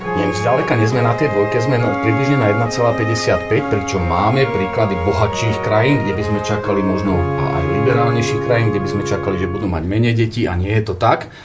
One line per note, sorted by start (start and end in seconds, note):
0.00 0.48 F3
0.00 4.41 G#4
0.00 0.88 C#5
0.00 0.91 G#5
0.48 0.91 F#3
0.90 1.79 G#3
0.90 1.78 C5
0.90 1.79 D#5
1.79 2.64 C#4
1.79 2.67 C#5
1.79 2.65 F5
2.64 3.53 C4
2.64 3.53 D#5
2.64 3.56 D#5
3.53 3.97 C#4
3.53 5.75 C#5
3.53 5.30 F5
3.99 4.43 C4
4.41 4.87 A#3
4.41 6.18 A#4
4.87 5.30 G#3
5.30 6.18 F#3
5.30 6.63 D#5
5.75 5.97 C5
5.98 6.20 A#4
6.18 7.06 G#3
6.18 6.62 G#4
6.18 7.08 C5
6.62 7.06 D#4
6.62 9.72 C#5
7.06 9.73 C#3
7.06 9.71 F4
7.06 9.72 G#4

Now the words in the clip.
Nie, zďaleka nie sme na tej dvojke, sme na, približne na 1,55, pričom máme príklady bohatších krajín, kde by sme čakali možno a aj liberálnejších krajín, kde by sme čakali, že budú mať menej detí a nie je to tak.